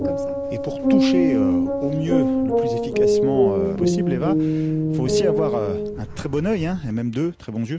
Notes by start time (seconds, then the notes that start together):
0.00 C#4
0.82 C4
1.64 C#4
2.09 C4
2.49 A#3
2.92 G#3
3.33 G3
3.79 F3
4.19 D#3
5.06 G#3